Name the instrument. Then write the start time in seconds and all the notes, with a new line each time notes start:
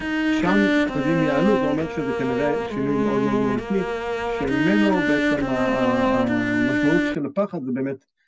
cello
0.00 D#4
0.45 D4
0.88 C4
1.80 A#3
2.70 G#3
3.58 A#3
4.48 D#4
4.93 D4
5.40 C4
6.27 D4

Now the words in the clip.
שם פחדים יעלו, זה אומר שזה כנראה שינוי מאוד מאוד מהותי, שממנו בעצם המשמעות של הפחד זה באמת,